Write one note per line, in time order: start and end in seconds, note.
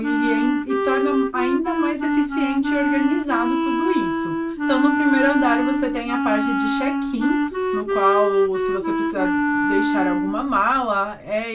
0.00 0.65 D4
0.66 1.31 G4
1.33 1.61 F4
1.61 1.94 E4
1.97 2.27 D4
2.27 2.59 C#4
2.61 3.26 D4
3.27 4.56 E4
4.56 6.03 D4
6.04 7.17 C#4
7.17 7.49 D4
7.50 7.83 F#4
7.85 8.50 G4
8.50 8.80 F#4
8.80 9.12 E4
9.15 10.45 D4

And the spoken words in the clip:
e, e, e, torna ainda mais eficiente e organizado tudo isso. Então, no primeiro andar você tem a parte de check-in, no qual, se você precisar deixar alguma mala, é